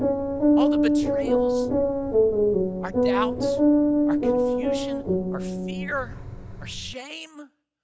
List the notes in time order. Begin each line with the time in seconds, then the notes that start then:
0.00 C#4
0.40 D4
1.05 C#4
1.27 B3
1.70 C#4
2.12 A3
2.31 G#3
2.52 F#3
2.94 B3
3.39 C#4
3.57 D4
4.22 B3
4.62 C#4
5.07 F#3